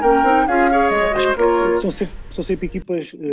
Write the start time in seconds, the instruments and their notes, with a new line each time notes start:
0.00 bassoon A#3, clarinet C#4, oboe A#4, flute G5
0.23 bassoon C4, clarinet D#4
0.47 bassoon C#4, clarinet F4, oboe G#4, flute F5
0.71 clarinet G#4, oboe C#5
0.89 bassoon G#3, flute D#5
1.11 clarinet F#4, oboe C5
1.36 bassoon A#3, clarinet F4, oboe A#4, flute C#5